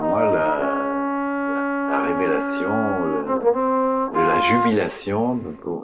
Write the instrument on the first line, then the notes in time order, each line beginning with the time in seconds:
trombone
0.00 D#4
0.61 C#4
3.25 C4
3.41 A#3
3.52 C4
4.14 F4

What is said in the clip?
moi la, la, révélation, de la jubilation